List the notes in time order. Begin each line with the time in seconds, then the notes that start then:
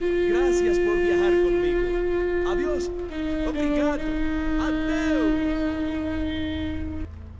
0.00 F4
3.09 D#4
3.54 D4
3.97 D#4